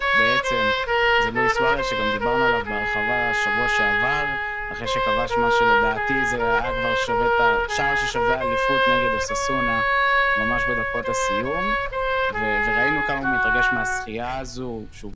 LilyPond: \new Staff \with { instrumentName = "oboe" } { \time 4/4 \tempo 4 = 136 cis''4 c''4 ais'4 a'8 ais'8 | c''4 ais'4 gis'2~ | gis'2. c''4 | ais'4. gis'4 ais'8 c''4 |
ais'4. gis'4 ais'8 c''4~ | c''4 cis''2.~ | cis''4 c''4 cis''4 c''4 | gis'2 fis'2 | }